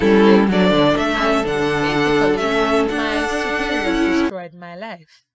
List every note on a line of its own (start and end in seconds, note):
0.00 0.48 G3
0.00 0.48 C#4
0.00 0.48 E4
0.00 0.47 A4
0.48 0.70 F#3
0.48 1.17 D4
0.48 4.30 A4
0.48 0.97 D5
0.70 0.94 D3
0.96 1.44 A3
0.96 1.45 E5
1.17 1.41 C#4
1.44 2.38 D3
1.44 2.40 D4
1.44 2.36 F#5
2.36 2.86 A3
2.36 2.88 C#4
2.36 2.84 E5
2.88 3.84 D4
2.88 3.85 D4
2.88 4.30 F#5
3.84 4.30 C#4
3.84 4.30 E4